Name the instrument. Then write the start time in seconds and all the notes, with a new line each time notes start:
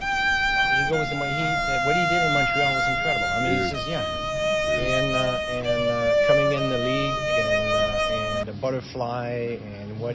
violin
0.00 G5
0.92 F5
3.73 D#5
5.64 D5
6.57 D#5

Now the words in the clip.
he goes to my, he, what he did in Montreal was incredible. I mean, Yeah. he says, yeah. And uh, and uh, coming in the league and uh, and the butterfly and what